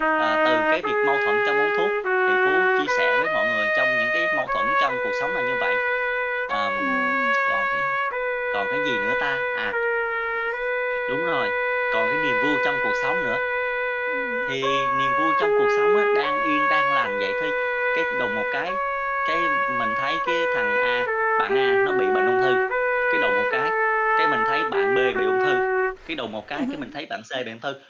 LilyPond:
\new Staff \with { instrumentName = "trumpet" } { \time 4/4 \tempo 4 = 74 dis'4 gis'4. fis'4 b'8 | dis''4. cis''8 b'2 | cis''2 b'2 | ais'4 b'2.~ |
b'2 cis''4 gis'4 | cis''4 b'2 cis''4~ | cis''4 b'4 a'8 g'8 fis'4 | b'4 a'4. g'8 fis'4 | }